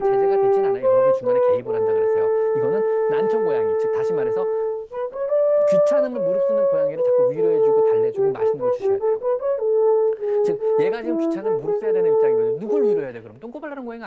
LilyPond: \new Staff \with { instrumentName = "horn" } { \time 4/4 \tempo 4 = 147 g'2 c''4 b'4 | a'1~ | a'1 | b'8 cis''8 d''2 cis''4~ |
cis''4 b'4 a'2 | g'8 a'8 b'8 g'8 a'8 b'8 cis''8 a'8~ | a'4 gis'4 a'4 e'4 | a'8 gis'8 a'2 gis'4 | }